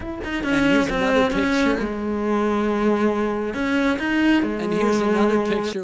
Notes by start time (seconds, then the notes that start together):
0.00 E4
0.23 D#4
0.43 C#4
0.89 C4
1.31 C#4
1.79 G#3
3.54 C#4
3.98 D#4
4.42 G#3